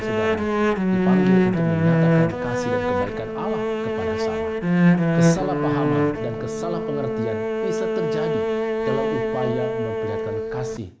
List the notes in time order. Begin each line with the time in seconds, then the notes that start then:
0.00 A3
0.38 G#3
0.76 F#3
1.53 E3
2.30 B3
3.07 A3
4.62 F3
4.98 E3
5.38 D3
6.14 A3